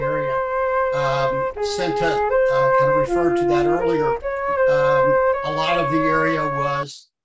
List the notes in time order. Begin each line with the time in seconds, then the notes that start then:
0.00 C5
1.55 G#4
2.30 C5
3.07 F4
3.79 A#4
4.22 C#5
4.57 C5
5.33 C#5